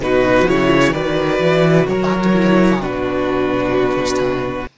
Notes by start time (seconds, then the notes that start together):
0.02 B2 D#4 F#4 B4
0.46 C#3 E4 C#5
0.92 D#3 F#4 B4 D5
1.40 E3
1.88 F#3 A#4 C#5
2.35 E4
2.80 B2 D4 F#4 B4